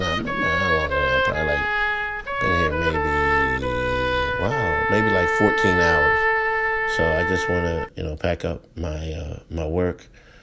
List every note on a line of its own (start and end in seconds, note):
0.00 0.21 D#5
0.25 0.89 C#5
0.89 1.33 C5
1.33 2.23 G#4
2.26 2.70 C#5
2.70 2.92 B4
2.92 3.60 A4
3.61 4.49 B4
4.49 7.87 A4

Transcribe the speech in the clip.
I how long than that? Probably like been here maybe wow, maybe like 14 hours. So I just want to, you know, pack up my uh, my work,